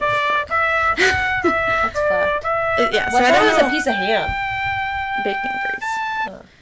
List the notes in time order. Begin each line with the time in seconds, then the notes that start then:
0.00 D5
0.49 E5
1.00 F#5
1.43 E5
1.94 D5
2.43 E5
2.91 F#5
3.87 G5
5.80 A5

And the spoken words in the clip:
What the fuck? That's fucked. Uh, yeah, so I don't it was know. a piece of ham? bacon grease. Oh.